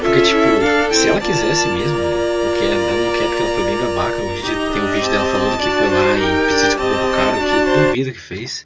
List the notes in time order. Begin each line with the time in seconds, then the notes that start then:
0.00 C#4 F4 A4 E5
0.32 E4
0.59 D4 F5
0.89 C4 E4 G5
1.19 A#3 F4 D5 A5
1.79 A#5
4.41 D#4 G4 D#5
4.72 D4
5.00 C4 A5
5.59 D4 F#4 D5
5.89 C5
6.05 D#4
6.16 G4 A#4 G5
6.50 D4
6.77 C4 D#5 A5
7.37 D4 F#4 D5
7.65 C5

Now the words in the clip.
Porque, tipo, se ela quisesse mesmo, o que ela não quer porque ela foi bem babaca, o vídeo, tem um vídeo dela falando que foi lá e se desculpou pro cara, o que duvido que fez.